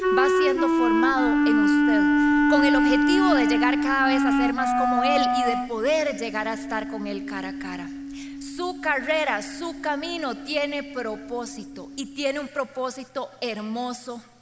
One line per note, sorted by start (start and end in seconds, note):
0.00 0.55 F#4
0.55 1.12 E4
1.13 3.96 D4
3.97 4.53 C#4
4.53 5.67 B3
5.67 12.46 C#4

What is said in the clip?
va siendo formado en usted, con el objetivo de llegar cada vez a ser más como Él y de poder llegar a estar con Él cara a cara. Su carrera, su camino tiene propósito y tiene un propósito hermoso